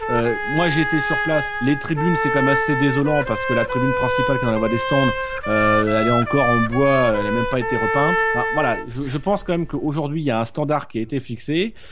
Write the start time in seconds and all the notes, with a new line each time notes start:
0.00 A4
0.23 G#4
1.95 A4
3.04 B4
3.24 C5
3.68 B4
4.54 C5
5.42 D5
5.85 E5
6.25 D5
6.71 C#5
7.12 B4
7.59 A4